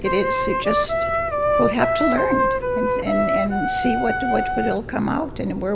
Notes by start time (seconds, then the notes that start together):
0.04 C5
0.64 D5
0.87 E5
1.30 D5
1.77 E5
2.16 C5
2.60 B4
3.04 E5
3.49 F#5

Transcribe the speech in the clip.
It is. It just we'll have to learn and and, and see what what will come out and where